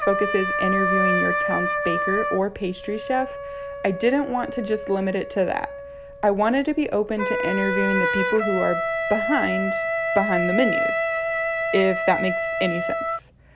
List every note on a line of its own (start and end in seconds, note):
0.00 2.39 D5
2.39 7.17 C#5
7.17 8.37 B4
8.39 13.19 E5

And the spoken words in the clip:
focus is interviewing your town's baker or pastry chef, I didn't want to just limit it to that. I wanted to be open to interviewing the people who are behind behind the menus, if that makes any sense.